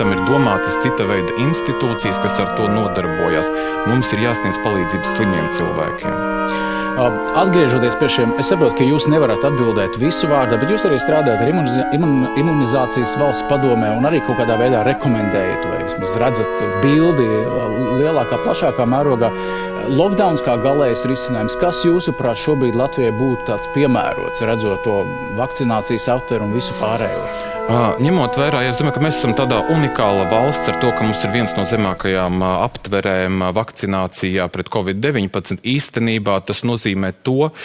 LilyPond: <<
  \new Staff \with { instrumentName = "flute" } { \time 4/4 \tempo 4 = 60 ais'8 c''8 cis''4 dis''2 | c''4. cis''8 dis''8 cis''8 c''4 | ais'4 cis''4 dis''4 f''8 fis''8 | gis''4 fis''4 gis''8 fis''8 e''4~ |
e''4 dis''4 cis''2 | dis''2 gis''2~ | gis''2. e''4 | fis''2 e''2 | }
  \new Staff \with { instrumentName = "oboe" } { \time 4/4 f'4 ais'2 gis'8 g'8 | gis'2 ais'4 f'4~ | f'4 ais'4 gis'2 | cis''2 c''4 gis'4 |
cis''4. b'4. ais'4 | b'1~ | b'1~ | b'4. a'8 gis'2 | }
  \new Staff \with { instrumentName = "clarinet" } { \time 4/4 cis'8 dis'8 f'4 ais4 dis'4~ | dis'4 f'4 dis'2 | cis'4 f'4 dis'4 cis'8 dis'8 | e'4 dis'8 cis'8 dis'4 e'4 |
fis'2 gis'4 fis'4~ | fis'2 e'2~ | e'1~ | e'4 dis'4 b2 | }
  \new Staff \with { instrumentName = "bassoon" } { \time 4/4 ais4. gis8 g8 f8 dis4 | gis4 g8 f8 g4 a4 | ais2 c'4 cis'4 | a2 gis4 cis'8 b8 |
ais4 b4 e4 fis4 | b,2 e2~ | e2~ e8 fis8 gis8 a8 | b4 b,4 e2 | }
>>